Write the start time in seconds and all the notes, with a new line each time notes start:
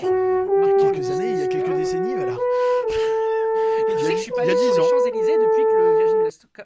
0.02 F#4
0.47 G4
0.94 F#4
2.36 B4
2.83 A4
4.29 B4
5.12 A4